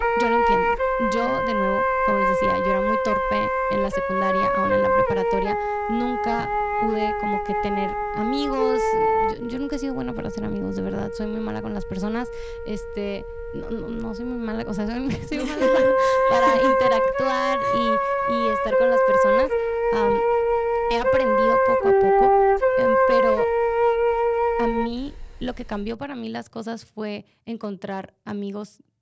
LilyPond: \new Staff \with { instrumentName = "flute" } { \time 4/4 \tempo 4 = 77 ais'4 c''2.~ | c''4 cis''4 c''8 ais'8 gis'4~ | gis'2. a'4 | ais'1~ |
ais'1 | c''2 cis''2 | c''4 ais'2 c''4 | g'4 c''4 ais'2 | }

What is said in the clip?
yo lo entiendo. Yo, de nuevo, como les decía, yo era muy torpe en la secundaria, aún en la preparatoria. Nunca pude como que tener amigos. Yo, nunca he sido buena para hacer amigos, de verdad. Soy muy mala con las personas. Este, no, no, soy muy mala, o sea, soy, mala para, interactuar y, estar con las personas. he aprendido poco a poco, em, pero a mí lo que cambió para mí las cosas fue encontrar amigos